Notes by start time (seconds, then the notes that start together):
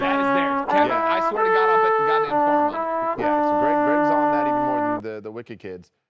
0.00 C#4
0.69 D4
0.89 E4
1.37 A4
2.29 D4
2.72 E4
3.20 D4